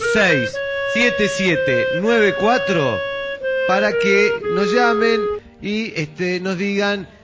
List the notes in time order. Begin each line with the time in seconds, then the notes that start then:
0.00 A#4
0.27 C5
0.52 C#5
1.51 C5
2.03 C#5
3.41 C5
3.90 A#4
4.40 G#4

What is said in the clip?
6 77 94 para que nos llamen y este, nos digan